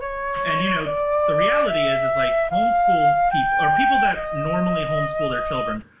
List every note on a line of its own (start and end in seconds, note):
0.00 0.82 C#5
0.85 1.67 D5
1.67 2.49 E5
2.50 3.30 F5
3.30 4.12 G5
4.14 5.78 D#5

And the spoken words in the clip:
and you know the reality is is like homeschool people or people that normally homeschool their children